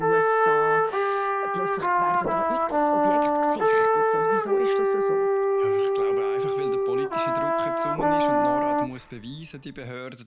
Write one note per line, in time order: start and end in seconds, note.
0.00 0.88 A4
0.92 1.80 G4
1.81 2.25 F4
2.27 2.70 E4
2.70 3.59 D4
3.60 4.46 A4
4.46 7.10 G4
7.10 7.99 E4
8.01 8.89 D4